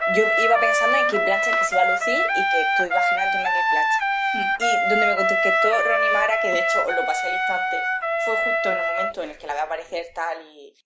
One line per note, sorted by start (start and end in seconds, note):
0.00 0.54 E5
0.54 1.11 D5
1.12 1.70 E5
1.71 1.99 F5
2.00 2.28 E5
2.28 2.85 G5
2.90 3.17 F5
3.17 3.44 G5
3.44 4.00 A5
4.00 4.57 G5
4.60 5.16 F5
5.16 5.72 E5
5.72 6.29 D5
6.29 6.86 E5
6.87 8.01 F#5
8.01 9.15 E5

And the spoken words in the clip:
Yo iba pensando en Kate Blanchett que se iba a lucir y que todo iba a girar en torno a Kate Blanchett. Hmm. Y donde me contestó Rooney Mara, que de hecho os lo pasé al instante, fue justo en el momento en el que la ve aparecer tal y...